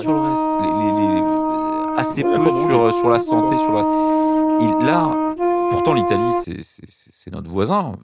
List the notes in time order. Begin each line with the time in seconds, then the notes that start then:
0.00 D#4
2.16 F4
3.23 D#4
5.34 F4